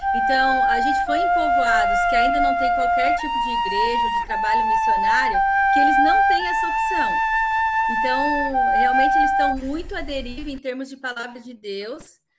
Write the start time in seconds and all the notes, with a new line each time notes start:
0.00 G5
1.06 F5
3.18 A#5
4.28 A5
5.32 G5
6.38 A5
8.52 G5